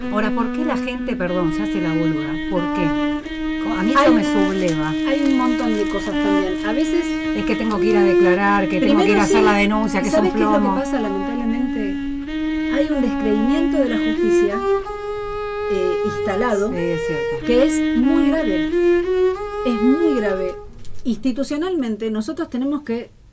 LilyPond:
\new Staff \with { instrumentName = "viola" } { \time 4/4 \tempo 4 = 93 b2 dis'2 | d'4 dis'4. d'8 dis'4~ | dis'4. d'8 dis'2 | f'4 dis'2 cis'4~ |
cis'2. dis'4 | cis'4. dis'8 f'8 g'8 gis'4~ | gis'2 ais'4 dis'4 | cis'8 dis'8 f'8 fis'8 gis'2 | }